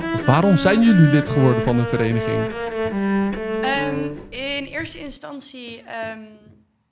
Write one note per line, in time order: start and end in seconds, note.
0.00 0.21 E4
0.21 0.40 D4
0.40 0.82 C#4
0.85 1.26 D4
1.26 1.67 A3
1.68 2.10 A#3
2.11 2.50 A3
2.50 2.71 A#3
2.71 2.91 A3
2.91 3.32 G3
3.35 3.74 A3
3.74 4.16 D3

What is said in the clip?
Of waarom zijn jullie lid geworden van een vereniging? Ehm, in eerste instantie ehm,